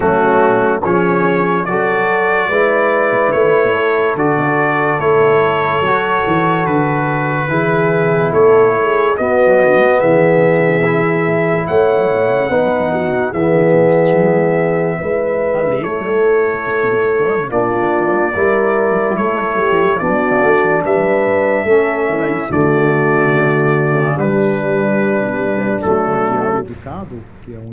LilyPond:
<<
  \new Staff \with { instrumentName = "trumpet" } { \time 4/4 \tempo 4 = 72 fis'4 cis''4 d''2 | cis''4 d''4 cis''2 | b'2 cis''4 dis''4 | e''2 fis''2 |
e''2. cis''4~ | cis''4 d''2 cis''4 | d''4 e''2 d''4~ | d''4 b'2 a'4 | }
  \new Staff \with { instrumentName = "horn" } { \time 4/4 cis'4 gis'4 a'4 b'4~ | b'8 a'2.~ a'8~ | a'4 gis'4 a'8 gis'8 fis'4 | gis'2 cis''4 b'8 fis'8 |
gis'2 b'4 a'4~ | a'4 f'4 ais'4 a'8 g'8 | fis'4 b'4 a'8 e'8 fis'4~ | fis'4 d'2. | }
  \new Staff \with { instrumentName = "trombone" } { \time 4/4 a4 cis'4 fis'4 e'4~ | e'4 fis'4 e'4 fis'4~ | fis'4 e'2 b4~ | b4 e'2 dis'4 |
b2 e'2~ | e'4 d'4 e'2 | d'2 cis'4 a4~ | a4 g2 a4 | }
  \new Staff \with { instrumentName = "tuba" } { \time 4/4 fis4 f4 fis4 gis4 | a4 d4 a4 fis8 e8 | d4 e4 a4 b4 | e2 a4 b4 |
e2 gis4 a4~ | a4 ais4 g4 a4 | b8 a8 g4 a4 d4~ | d4 g2 fis4 | }
>>